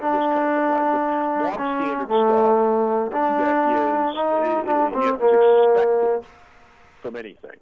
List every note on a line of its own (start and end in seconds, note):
0.00 1.55 D4
1.57 2.07 C#4
2.07 3.11 A3
3.12 4.14 D4
4.14 4.65 D#4
4.65 4.91 D4
4.93 5.19 C4
5.19 6.22 A#3